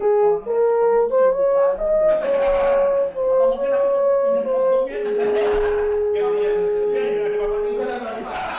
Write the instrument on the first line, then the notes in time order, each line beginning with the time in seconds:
horn
0.00 G#4
0.46 A#4
1.10 C5
1.32 C#5
1.78 D#5
2.21 C#5
3.14 C5
3.56 C#5
4.44 C5
4.91 G#4